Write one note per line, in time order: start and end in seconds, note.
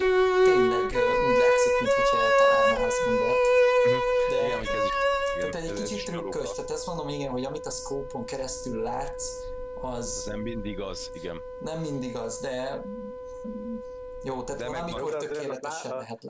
0.00 0.91 F#4
0.93 1.84 B4
1.84 2.76 C#5
2.76 4.61 B4
4.64 5.55 C#5
5.55 15.00 B4